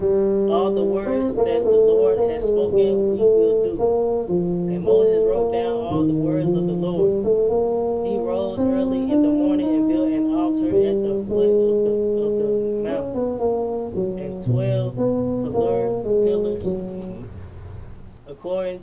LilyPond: \new Staff \with { instrumentName = "tuba" } { \time 4/4 \tempo 4 = 112 g2 c'8 ais8 a4 | ais8 gis8 g4 a4 ais4 | f4 a4 ais4 dis4 | f4 g8 a8 ais2 |
c'4 d'4 dis'2 | g4 gis2. | cis'8 b8 ais4 fis4 b,4 | b4 ais4 gis4 fis4 | }